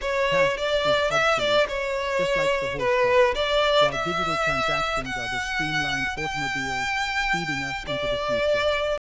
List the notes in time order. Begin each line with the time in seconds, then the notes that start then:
0.01 C#5
0.57 D5
1.10 E5
1.38 D5
1.68 C#5
2.78 B4
3.35 D5
3.91 E5
5.05 F#5
6.17 G5
7.87 D5